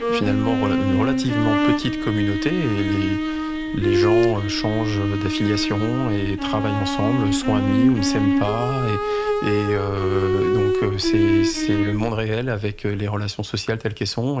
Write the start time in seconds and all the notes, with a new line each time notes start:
0.00 A#3
0.22 C4
1.29 D4
1.81 D#4
3.81 F4
4.37 D#4
6.38 C#4
7.42 C4
7.96 C#4
8.44 G#4
9.97 F#4
11.02 E4
11.54 D#4